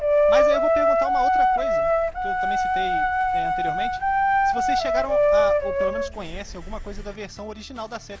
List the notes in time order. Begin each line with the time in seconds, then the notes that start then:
0.00 D5
0.53 E5
1.04 F#5
1.57 E5
2.14 F#5
4.00 G5
4.52 F#5
4.79 E5
5.07 D5
5.60 C#5